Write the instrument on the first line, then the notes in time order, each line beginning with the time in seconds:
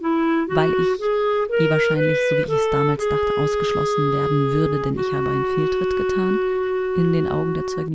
clarinet
0.00 E4
0.46 F#4
0.98 G#4
1.48 A#4
1.96 B4
2.48 A4
2.97 G#4
4.94 F#4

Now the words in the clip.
weil ich eh wahrscheinlich, so wie ich es damals dachte, ausgeschlossen werden würde, denn ich habe einen Fehltritt getan in den Augen der Zeugen